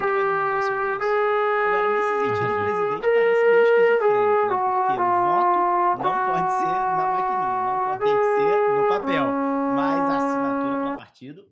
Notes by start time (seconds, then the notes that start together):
0.00 G4
1.00 G#4
3.02 A#4
4.00 G#4
4.50 F#4
4.97 F4
6.02 F#4
8.00 G#4
9.01 C#4